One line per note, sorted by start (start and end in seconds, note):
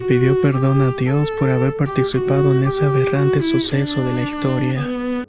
0.00 0.52 F#4
0.52 1.04 G4
1.06 1.84 A4
1.86 2.12 G4
2.14 2.64 F#4
2.64 3.14 G4
3.14 3.40 F#4
3.40 3.66 E4
3.71 4.75 D4
4.75 5.24 B3